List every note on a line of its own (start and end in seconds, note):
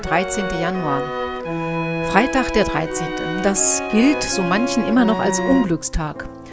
0.00 0.74 A#3
0.00 1.41 F#4
0.00 0.74 C#5
0.00 0.72 F#5
0.73 1.44 B3
0.73 3.55 B4
0.73 1.44 D#5
1.42 2.12 E3
1.42 2.83 E4
1.42 2.85 G#5
2.12 2.83 E4
2.84 3.54 D#4
2.84 4.25 F#4
2.84 3.54 F#5
3.54 3.90 C#4
3.54 4.25 D#5
3.54 4.95 G#5
3.93 4.26 B3
4.26 4.96 C#4
4.26 4.96 F4
4.26 5.65 C#5
4.96 5.65 F#3
4.96 5.31 F#4
4.96 5.65 A#5
5.31 5.65 F4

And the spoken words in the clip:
13. Januar. Freitag der 13. Das gilt so manchen immer noch als Unglückstag.